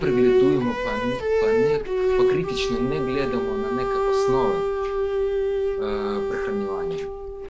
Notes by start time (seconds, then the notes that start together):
0.01 F#4
0.60 B4
1.19 A4
1.86 F#4
2.43 G4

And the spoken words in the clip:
pregledujemo, pa, ne, pa, ne, pa kritično ne gledamo na neke osnove uh, prehranjevanja.